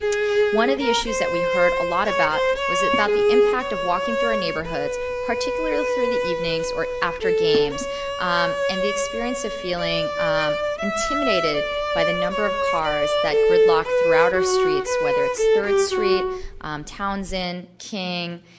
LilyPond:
\new Staff \with { instrumentName = "violin" } { \time 4/4 \tempo 4 = 117 gis'4. ais'8 c''2 | cis''8 c''8 cis''4 gis'4 cis''4~ | cis''4 b'2.~ | b'2 a'4 cis''4~ |
cis''2. d''4~ | d''4 e''4. d''4. | cis''4 d''4 a'4 b'4 | fis'4 b'4 a'8 g'8 fis'4 | }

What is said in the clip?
One of the issues that we heard a lot about was about the impact of walking through our neighborhoods, particularly through the evenings or after games, um, and the experience of feeling um, intimidated by the number of cars that gridlock throughout our streets, whether it's 3rd Street, um, Townsend, King,